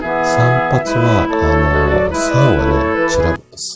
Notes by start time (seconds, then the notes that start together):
0.00 E3 B3 G#4 E5
0.83 G#3 E4 B4
1.27 A3 A4 C#5
1.70 G#3 F#4
1.89 F#3 D5
2.09 G#3 E4 B4 E5
2.29 D5
2.55 A3 C#5
2.75 A4
2.94 E3 B4
3.18 G#4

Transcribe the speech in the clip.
散髪は、あの、散はね、ちら、